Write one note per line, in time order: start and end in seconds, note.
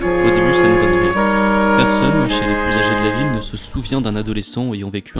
0.00 1.13 F3
0.00 1.13 F4
0.00 1.15 G#4
0.00 2.27 C#5
1.13 2.26 G3
1.13 3.41 D#4
1.13 2.28 A#4
2.28 3.42 G#3
2.28 3.41 G#4
2.28 3.43 C5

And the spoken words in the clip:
Au début, ça ne donne rien. Personne, chez les plus âgés de la ville, ne se souvient d'un adolescent ayant vécu